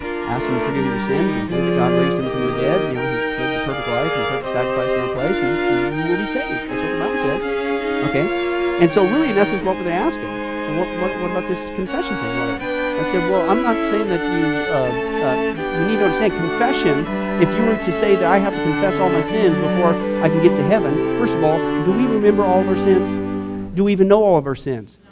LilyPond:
<<
  \new Staff \with { instrumentName = "violin" } { \time 4/4 \tempo 4 = 81 ais'2 d''4 dis''4 | g''4 f''4 dis''4 f''4 | g''4 gis''4 f''2 | g''4 gis''2. |
fis''4 g''8 fis''8 e''4 fis''4 | a''4 g''4 fis''4 e''4~ | e''4 fis''8 e''8 d''4 b'4 | a'2 g'2 | }
  \new Staff \with { instrumentName = "violin" } { \time 4/4 f'4 g'4 gis'4 g'4 | ais'8 dis''8 d''4 c''4 ais'4~ | ais'4 gis'2 cis''4~ | cis''4 c''2. |
cis''4 b'4. a'4.~ | a'4 g'4 fis'4 b'4 | a'2.~ a'8 g'8~ | g'4 fis'4 d'2 | }
  \new Staff \with { instrumentName = "viola" } { \time 4/4 d'4. dis'8 f'4 ais4 | ais'4 gis'4 g'4 f'4 | dis'2 cis'8 dis'8 f'4 | dis'1 |
cis'4 d'4 e'4 d'4 | cis'4 d'2. | cis'4 d'8 cis'8 d'2 | e'4 d'8 c'8 b2 | }
  \new Staff \with { instrumentName = "cello" } { \time 4/4 ais8 a8 g4 f4 dis4 | dis'4 ais4 c'4 d'4 | dis'4 c'4 cis'4 ais4 | dis4 gis2. |
ais4 b4 cis'4 d'4 | a4 b4 a4 g4 | a4 d4 fis4 g4 | c4 d4 g,2 | }
>>